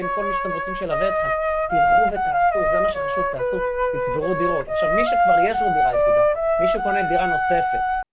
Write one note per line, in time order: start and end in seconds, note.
0.00 0.85 C#5
0.88 1.68 D#5
1.68 2.10 F5
2.14 2.32 F#5
2.32 2.51 F5
2.51 2.93 D#5
2.93 3.35 C#5
3.37 4.20 B4
4.20 4.62 C#5
4.67 5.06 D#5
5.06 5.48 F5
5.51 5.92 F#5
5.92 6.34 D5
6.35 6.76 E5
6.76 8.03 F#5